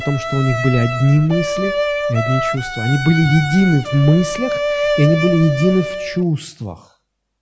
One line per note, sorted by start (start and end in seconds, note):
0.00 1.29 E5
1.29 2.14 D5
2.14 2.57 E5
2.57 3.84 F#5
3.84 6.20 D5